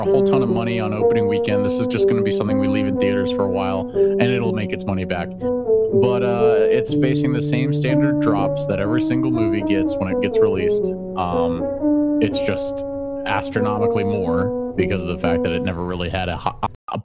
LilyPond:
\new Staff \with { instrumentName = "tuba" } { \time 4/4 \tempo 4 = 122 g4 fis4 ais4 b4 | g4 c'4 b2 | g4 fis2 b8 a8 | g4 a4 d2 |
d'4 cis'4 dis'4 e'8 dis'8 | cis'8 b8 a8 gis8 fis4 b8 cis'8 | d'4 cis'2~ cis'8 b8 | ais4 b4 fis4 b4 | }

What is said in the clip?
a whole ton of money on opening weekend. This is just going to be something we leave in theaters for a while, and it'll make its money back." But uh, it's facing the same standard drops that every single movie gets when it gets released. Um, it's just astronomically more because of the fact that it never really had a, a